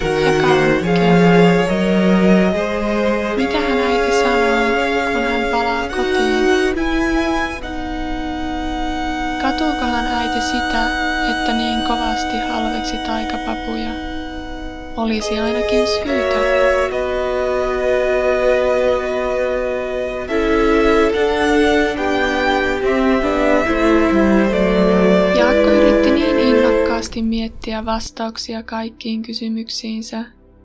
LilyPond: <<
  \new Staff \with { instrumentName = "violin" } { \time 4/4 \tempo 4 = 71 fis''4 f''4 dis''2 | f''2. fis''4 | gis''4 fis''2.~ | fis''1~ |
fis''2 dis''4 e''4 | dis''1 | e''4 fis''4 g''4 e''4~ | e''4 d''2 c''4 | }
  \new Staff \with { instrumentName = "violin" } { \time 4/4 ais'8 c''8 cis''2 c''4 | cis''2. b'4~ | b'1~ | b'1~ |
b'2. cis''4 | b'1 | a'2 g'2 | c''2 b'4 a'4 | }
  \new Staff \with { instrumentName = "viola" } { \time 4/4 fis'4 gis'4 ais'4 gis'4~ | gis'2. fis'4 | e'4 dis'2.~ | dis'1~ |
dis'2 gis'4 fis'4~ | fis'1 | e'4 d'2 c'8 d'8 | e'4 a4 e'2 | }
  \new Staff \with { instrumentName = "cello" } { \time 4/4 dis4 f4 fis4 gis4 | cis'2. dis'4 | e'4 b2.~ | b1~ |
b2. ais4 | b1 | cis'4 d'4 b4 c'8 b8 | a8 g8 fis4 gis4 a4 | }
>>